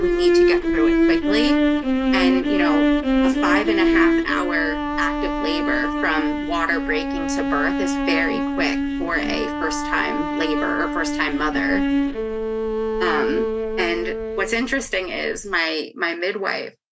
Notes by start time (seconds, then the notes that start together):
0.00 F4
0.63 E4
1.21 D4
1.82 C4
2.43 D4
3.03 C4
3.34 D4
3.64 E4
4.27 D4
6.67 C#4
9.14 D4
11.51 C#4
12.13 A3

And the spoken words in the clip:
We need to get through it quickly. And, you know, a five and a half hour active labor from water breaking to birth is very quick for a first time labor or first time mother. Um, and what's interesting is my my midwife